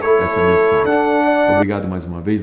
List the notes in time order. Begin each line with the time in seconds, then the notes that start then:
0.00 A3 E4 A4 C#5
0.84 D4 F#5
1.24 D5